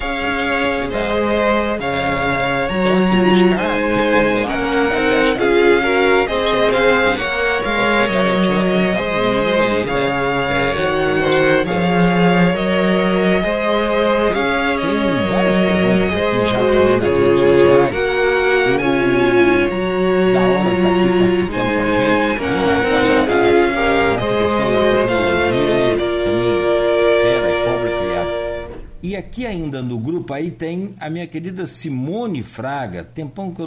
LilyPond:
<<
  \new Staff \with { instrumentName = "violin" } { \time 4/4 \tempo 4 = 67 f''4 dis''4 f''4 ais''4 | gis''4 fis''4 f''4 dis''8 f''8 | fis''8 f''8 dis''2 f''4 | fis''4 f''4 dis''2 |
f''8 dis''2~ dis''8 cis''4 | fis''4 gis''4 ais''2 | gis''4 fis''4 f''4 dis''4 | f''8 dis''8 d''2. | }
  \new Staff \with { instrumentName = "violin" } { \time 4/4 cis''4 c''4 cis''2 | c''4 ais'4 gis'8 ais'8 c''4 | cis''2 c''4 cis''4~ | cis''8 c''8 cis''2 c''4 |
cis''2 c''4 gis'4 | ais'4 cis''2. | c''4 ais'4 gis'8 ais'8 c''4~ | c''4 ais'2. | }
  \new Staff \with { instrumentName = "viola" } { \time 4/4 gis'2. fis'8 f'8 | dis'4 cis'8 dis'8 f'8 fis'8 gis'4 | ais'2 gis'2 | fis'4 gis'4 ais'4 gis'4~ |
gis'4 ais'4 gis'8 fis'8 f'4 | fis'4 f'4 fis'4 f'4 | dis'4 cis'8 dis'8 f'8 g'8 gis'8 fis'8 | f'1 | }
  \new Staff \with { instrumentName = "cello" } { \time 4/4 cis'4 gis4 cis4 fis4 | gis4 ais8 c'8 cis'4 c'4 | ais8 gis8 fis4 gis4 cis4 | dis4 f4 fis4 gis4 |
cis'4 fis4 gis4 cis4 | ais4 cis'4 fis2 | gis4 ais8 c'8 cis'4 gis4 | a4 ais2. | }
>>